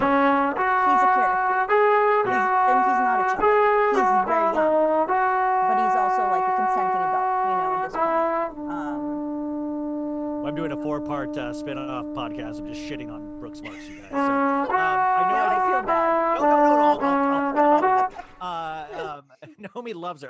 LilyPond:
\new Staff \with { instrumentName = "trombone" } { \time 4/4 \tempo 4 = 106 cis'4 fis'2 gis'4 | fis'2 gis'4 fis'8 e'8 | dis'4 fis'2.~ | fis'2 e'4 d'4~ |
d'1~ | d'1~ | d'4 cis'4 fis'2 | e'4 d'4 cis'4 d'8 fis'8 | }